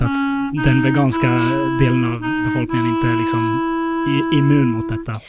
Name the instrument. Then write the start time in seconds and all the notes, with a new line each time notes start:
clarinet
0.00 C#4
0.53 D#4
1.09 E4
2.18 D#4
2.66 E4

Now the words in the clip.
att den veganska delen av befolkningen inte liksom immun mot detta.